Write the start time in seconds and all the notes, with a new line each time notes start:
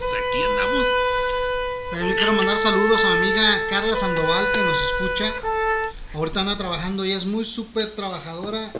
0.00 B4
1.99 A4
3.93 B4
5.43 A4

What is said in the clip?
aquí andamos. Yo quiero mandar saludos a mi amiga Carla Sandoval que nos escucha. Ahorita anda trabajando, ella es muy súper trabajadora.